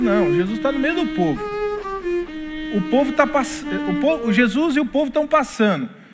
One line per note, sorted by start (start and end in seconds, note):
0.00 0.45 F4
0.48 1.35 D#4
1.35 1.80 G#4
1.83 2.02 G4
2.02 2.25 F4
2.27 3.62 D#4
3.63 4.08 D4
4.08 4.53 A#3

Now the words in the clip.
Não, Jesus está no meio do povo. O povo está passando, Jesus e o povo estão passando.